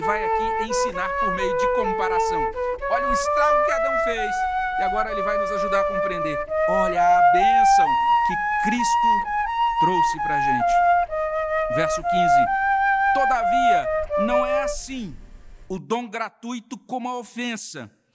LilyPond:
\new Staff \with { instrumentName = "flute" } { \time 4/4 \tempo 4 = 130 a'4. b'8 cis''4 b'4 | a'4. b'8 cis''4 d''4 | e''4 fis''2 d''4~ | d''2 dis''4 f''4 |
g''4 ais''4 gis''4 ais''4 | gis''8 ais''4. gis''4 f''4 | dis''2 f''4 g''4~ | g''4 f''4 dis''8 d''4. | }